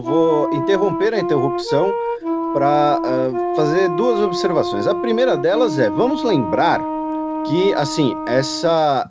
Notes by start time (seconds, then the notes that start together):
0.00 E4
1.10 F4
1.63 A#4
2.18 E4
3.27 F4
5.46 D#4